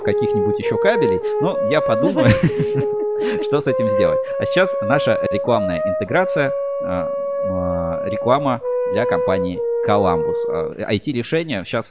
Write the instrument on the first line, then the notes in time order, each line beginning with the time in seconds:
horn
0.00 G#4
0.62 A#4
1.20 G#4
1.50 C#5
2.14 C5
2.45 G#4
3.65 C5
4.25 C#5
5.46 D#5
6.07 C#5
8.61 B4
9.54 A#4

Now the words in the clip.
каких-нибудь еще кабелей. Но я подумаю, что с этим сделать. А сейчас наша рекламная интеграция, а, а, реклама для компании Columbus. IT-решения сейчас